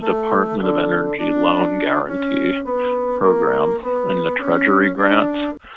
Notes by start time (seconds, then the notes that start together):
0.00 A3
0.60 D3
1.17 D4
2.07 C#4
2.64 B3
3.21 A#3
3.82 B3
4.38 C#4
4.96 D4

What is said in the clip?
Department of Energy loan guarantee program and the Treasury grants.